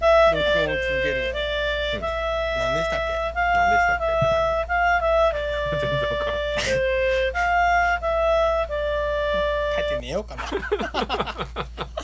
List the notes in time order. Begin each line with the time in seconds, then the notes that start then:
0.01 E5
0.33 D5
0.67 C5
1.33 D5
2.00 E5
3.34 F5
3.98 E5
4.68 F5
5.01 E5
5.32 D5
6.65 C5
7.33 F5
8.00 E5
8.68 D5